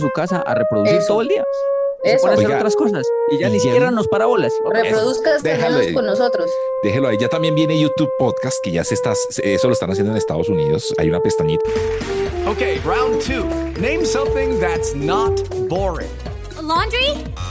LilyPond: \new Staff \with { instrumentName = "horn" } { \time 4/4 \tempo 4 = 122 c''8 cis''8 dis''4. cis''4. | c''4 gis'4 ais'4 b'4 | a'2. b'4 | c''1~ |
c''2 b'4 c''4 | g'8 a'8 ais'4 a'2~ | a'8 g'8 f'8 g'8 a'4 e'4 | a'2~ a'8 g'4 fis'8 | }